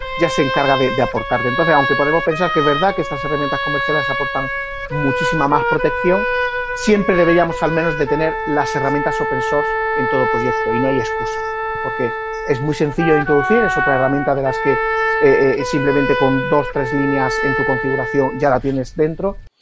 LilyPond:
\new Staff \with { instrumentName = "oboe" } { \time 4/4 \tempo 4 = 104 c''2 cis''2 | dis''4 cis''2.~ | cis''8 b'4 ais'8 b'2 | cis''4 b'4 a'2~ |
a'1~ | a'2~ a'8 g'8 fis'4~ | fis'4 a'2 b'4~ | b'4 a'2. | }